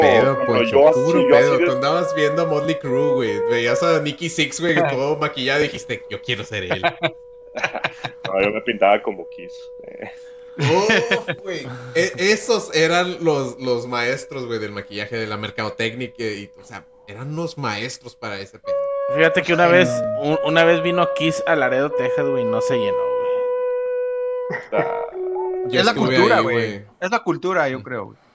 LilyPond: \new Staff \with { instrumentName = "horn" } { \time 4/4 \tempo 4 = 74 cis''4 b'4 cis''4. b'8 | ais'8 cis''8 b'2.~ | b'1~ | b'1~ |
b'1~ | b'2. cis''4 | dis''4 cis''2 b'4~ | b'2~ b'8 ais'8 fis'4 | }